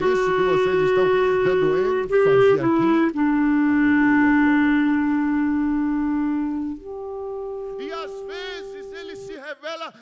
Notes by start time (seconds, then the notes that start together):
0.00 F#4
2.09 G4
2.58 E4
3.13 D4
6.77 G4